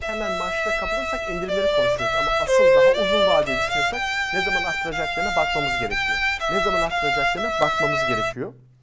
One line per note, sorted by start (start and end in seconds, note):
0.01 1.48 E5
1.48 1.97 D5
1.98 2.47 E5
2.47 2.94 C5
2.94 3.43 D5
3.46 3.69 E5
3.69 3.92 F5
3.92 4.91 G5
4.91 5.89 F5
5.89 6.39 G5
6.40 6.89 E5
6.90 7.36 F5
7.36 8.33 E5